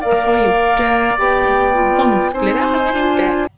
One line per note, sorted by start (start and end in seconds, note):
0.00 1.18 A#3
0.00 1.18 A#4
0.00 2.31 D5
0.00 1.16 F5
1.18 2.32 B3
1.18 1.73 G4
1.18 2.32 G5
1.73 2.31 F4
2.32 2.90 C4
2.32 2.91 D#4
2.32 3.47 C5
2.32 3.47 G#5
2.91 3.47 D4
2.91 3.47 F4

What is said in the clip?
har gjort det vanskeligere, eller har det gjort det